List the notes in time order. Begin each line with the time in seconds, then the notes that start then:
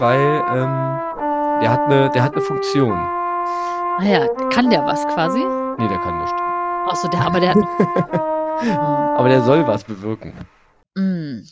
0.00 F4
0.58 E4
1.19 D4
2.32 G4
2.88 F4
4.06 A#3
4.34 C4
4.63 D4
5.20 C4
5.77 F4
8.08 D#4
8.66 D4